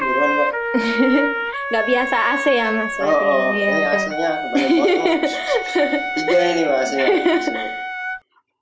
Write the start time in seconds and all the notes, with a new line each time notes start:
0.00 C5
0.52 A#4
1.52 C#5
3.07 D#5
4.10 F#5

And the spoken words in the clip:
beneran mbak. Nggak biasa AC ya Mas? Oh, berarti. oh Iya, ini udah. AC-nya tiga ini mbak AC-nya.